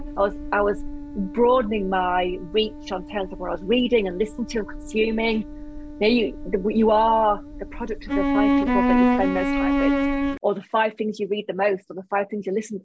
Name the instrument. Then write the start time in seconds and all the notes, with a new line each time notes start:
viola
0.00 D4
8.09 C#4
8.66 B3
9.21 C#4